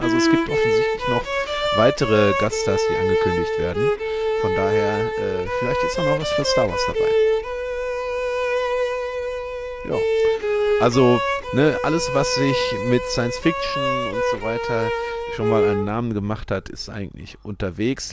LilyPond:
\new Staff \with { instrumentName = "violin" } { \time 4/4 \tempo 4 = 121 e'4 a'4 b'8 cis''8 d''4 | cis''4 a'2~ a'8 gis'8 | a'2. b'4 | c''8 d''8 c''8 b'8 a'4 b'4~ |
b'1 | a'4 gis'4 cis''4 b'4~ | b'2. cis''4~ | cis''8 b'8 ais'2 gis'4 | }